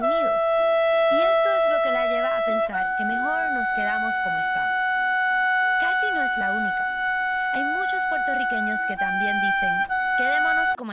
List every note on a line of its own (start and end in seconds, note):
0.00 2.69 E5
2.72 8.97 F#5
8.97 9.86 G5
9.88 10.75 F#5